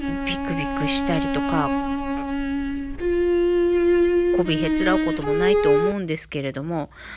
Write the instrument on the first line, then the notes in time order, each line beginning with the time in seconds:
viola
0.00 C#4
3.00 F4
4.44 D#4
5.22 G#4